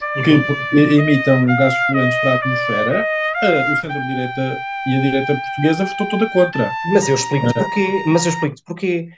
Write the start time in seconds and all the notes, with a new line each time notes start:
0.00 D5
0.97 D#5
1.47 F5
1.94 D#5
2.41 D5
2.90 D#5
3.34 F5
3.88 G5
6.53 A5
7.01 A#5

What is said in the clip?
que, Uhum. por- que emitam gases poluentes para a atmosfera. Uh, o centro-direita e a direita portuguesa votou toda contra. Mas eu explico-te porquê. Mas eu explico-te porquê.